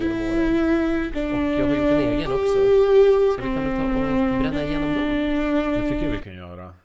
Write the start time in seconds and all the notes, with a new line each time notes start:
0.00 E4
1.13 D4
2.25 G4
3.39 C4
4.51 D4